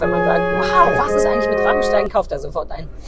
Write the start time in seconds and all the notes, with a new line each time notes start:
0.00 F3 G#4 C#5 G#5
0.53 F#3
1.04 G#3 C5 D#5
1.55 F#4